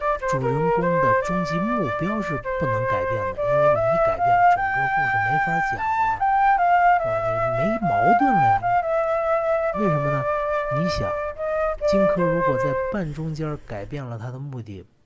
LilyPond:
\new Staff \with { instrumentName = "flute" } { \time 4/4 \tempo 4 = 148 d''8 c''8 ais'4 c''4 d''4~ | d''2 c''2~ | c''16 d''4 e''4 f''4 g''8.~ | g''2~ g''16 a''4 g''8.~ |
g''16 f''4 e''2 f''8.~ | f''16 g''4 f''8 e''2~ e''16 | d''1 | dis''4 d''4 c''2 | }